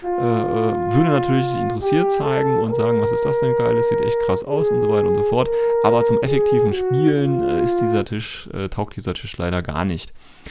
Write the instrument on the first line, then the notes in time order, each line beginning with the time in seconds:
horn
0.02 F4
1.80 G4
2.21 A4
2.69 A#4
4.47 G#4
5.36 A#4
6.25 G#4
6.70 F#4
7.16 F4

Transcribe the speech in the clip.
äh, äh würde natürlich sich interessiert zeigen und sagen, was ist das denn geil, es sieht echt krass aus und so weiter und so fort. Aber zum effektiven Spielen äh, ist dieser Tisch, äh, taugt dieser Tisch leider gar nicht.